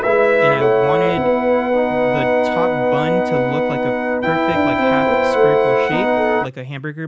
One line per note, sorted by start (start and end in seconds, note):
0.00 0.58 G#3
0.00 1.73 E4
0.00 0.56 B4
0.00 0.58 E5
0.58 1.14 A3
0.58 1.14 C#5
0.58 4.21 F#5
1.15 4.23 B3
1.15 4.79 B4
1.73 4.24 D#4
4.21 4.51 E4
4.21 5.91 E4
4.21 5.33 G5
4.54 4.77 D4
4.77 5.05 C4
4.77 5.91 C5
5.07 5.34 B3
5.33 5.90 A3
5.33 6.45 F#5
5.90 6.46 B3
5.90 6.46 D#4
5.90 6.16 B4
6.16 6.44 A4